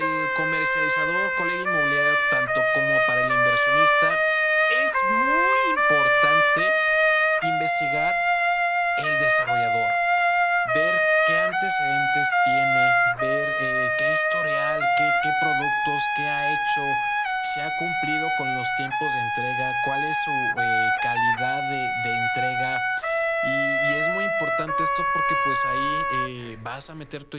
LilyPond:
\new Staff \with { instrumentName = "trumpet" } { \time 4/4 \tempo 4 = 73 c''2 d''4 dis''4 | d''4 dis''4 c''4 d''4 | dis''4 f''2 dis''8 f''8~ | f''4 dis''4 fis''4 f''4 |
dis''2 f''8 fis''8 gis''4~ | gis''4 fis''2 gis''4~ | gis''4 fis''8 gis''16 a''16 fis''2 | e''2 cis''2 | }